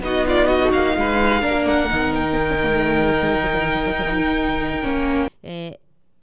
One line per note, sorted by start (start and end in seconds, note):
0.00 0.70 B3
0.00 1.41 D#4
0.00 0.26 F#4
0.00 0.26 D#5
0.26 0.46 F4
0.26 0.47 D5
0.46 0.93 F#4
0.46 0.71 D#5
0.72 0.95 A#3
0.72 1.66 F5
0.96 1.42 G#3
0.96 1.41 B4
1.41 1.89 A#3
1.41 1.88 D4
1.41 5.28 A#4
1.67 2.13 F#5
1.90 3.89 D#3
1.90 4.81 D#4
2.14 5.28 G5
3.89 4.83 D#4
4.81 5.28 A#3
4.81 5.28 C#4